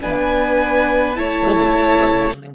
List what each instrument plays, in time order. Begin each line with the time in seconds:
0.00 cello B3, viola D4, violin B4 G#5
1.15 cello A3, viola E4, violin C#5 A5